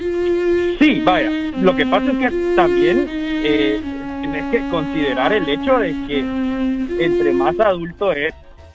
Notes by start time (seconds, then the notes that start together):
0.00 F4
0.82 D#4
1.52 C4
2.30 F4
3.06 D#4
3.82 C#4
6.11 C4
6.88 F4